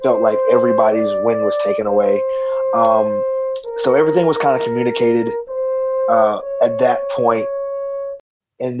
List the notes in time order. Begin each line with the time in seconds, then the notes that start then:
0.00 C5
0.91 D5
1.83 C5
3.64 A#4
5.47 C5
6.39 C#5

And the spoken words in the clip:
felt like everybody's wind was taken away. Um, so everything was kind of communicated uh, at that point, and